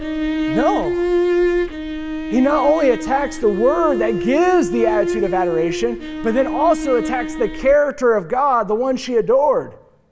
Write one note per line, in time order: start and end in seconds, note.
0.00 0.83 D#4
0.83 1.68 F4
1.69 3.41 D#4
3.42 5.99 F4
5.99 7.71 D#4